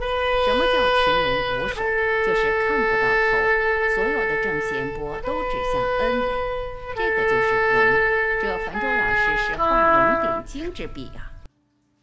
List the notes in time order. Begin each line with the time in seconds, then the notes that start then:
0.00 B4
1.75 A4
5.23 B4
6.95 A4
8.73 G#4
9.57 E4